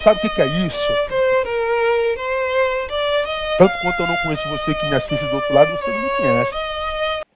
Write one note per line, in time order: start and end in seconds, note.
0.00 0.71 D#5
0.72 1.08 D5
1.10 1.44 C5
1.44 2.16 A#4
2.16 2.88 C5
2.89 3.25 D5
3.25 3.61 D#5
3.63 4.34 F5
4.34 5.06 D#5
5.09 5.81 D5
5.81 6.52 C#5
6.52 7.23 D#5